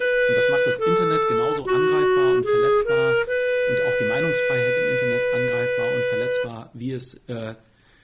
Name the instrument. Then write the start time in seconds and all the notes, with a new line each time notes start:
clarinet
0.00 B4
0.79 A4
1.65 F#4
2.43 G#4
2.84 A#4
3.27 B4